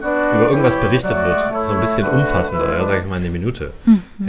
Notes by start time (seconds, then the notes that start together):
0.00 B3 D4 F#4 D5
0.51 E3 E4 G4 C#5
1.02 F#3 A3 F#4 D5
1.27 G#3
1.50 A3 E4 C#5
2.00 D3 F#4 B4
2.53 E3 G#3 E4
2.78 D4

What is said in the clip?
über irgendwas berichtet wird, so ein bisschen umfassender, ja, sage ich mal eine Minute. Mhm.